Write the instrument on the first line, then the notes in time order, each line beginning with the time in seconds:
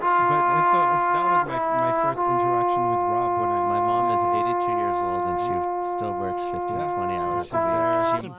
trombone
0.00 F4
1.47 E4
2.16 F4
7.52 E4